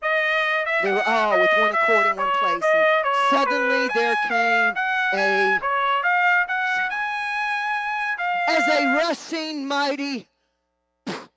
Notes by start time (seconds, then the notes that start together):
0.02 D#5
0.65 E5
0.85 F#5
1.30 D#5
1.72 E5
2.17 C#5
2.61 D#5
3.03 C#5
3.46 B4
3.88 G#5
4.30 F5
4.75 F#5
5.16 G#5
5.61 C#5
6.03 F5
6.48 F#5
6.89 G#5
8.18 F5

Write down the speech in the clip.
They were all with one accord in one place, and suddenly there came a sound as a rushing mighty